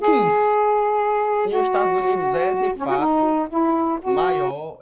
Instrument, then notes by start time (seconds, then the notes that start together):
saxophone
0.00 G#4
1.49 F#4
2.75 C#4
2.89 F#4
2.97 D#4
3.49 E4
4.01 F#4